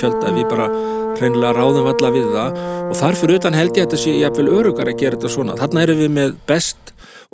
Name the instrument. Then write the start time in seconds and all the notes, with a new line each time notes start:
bassoon
0.00 A3
1.19 A#3
2.40 F3
3.59 A#2